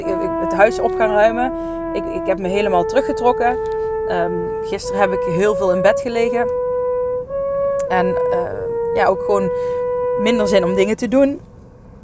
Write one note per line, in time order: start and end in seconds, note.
0.01 0.61 E4
0.61 1.20 F#4
1.20 2.41 E4
2.41 4.82 A4
4.82 5.42 B4
5.43 6.04 C#5
6.08 7.27 B4
7.27 7.87 C#5
7.87 8.48 B4
8.49 9.10 A#4
9.10 10.91 B4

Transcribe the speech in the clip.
het, huis op gaan ruimen. Ik, ik heb me helemaal teruggetrokken. Um, gisteren heb ik heel veel in bed gelegen. En uh, ja, ook gewoon minder zin om dingen te doen.